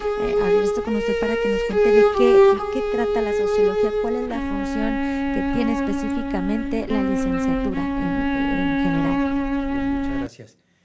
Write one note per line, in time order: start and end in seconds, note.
0.00 0.85 G#4
0.85 1.70 A#4
1.70 2.13 G#4
2.13 2.56 G4
2.58 4.29 G#4
4.31 6.88 C#4
6.88 7.73 C4
7.73 10.27 C#4